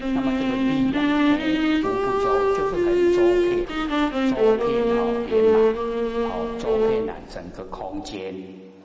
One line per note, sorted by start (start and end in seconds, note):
0.00 0.92 C4
0.93 1.38 D4
1.38 1.82 D#4
1.82 2.73 G4
2.73 3.65 F4
3.69 3.88 D#4
3.88 4.11 D4
4.11 4.34 C4
4.37 4.58 A3
4.58 5.27 A#3
5.30 5.74 A3
5.74 6.64 A#3
6.64 7.10 A3